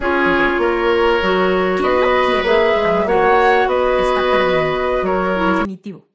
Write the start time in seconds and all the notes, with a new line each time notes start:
0.00 C#4 F4 G#4 C#5
0.58 A#3 A#4
1.22 F#3 F#4
1.82 B3 B4 D#5
2.42 A#3 G#4 E5
2.75 G#3
3.05 A#3 F#4 C#5 F#5
3.66 B3 B4 D#5
5.02 F#3 A#4 C#5
5.35 E4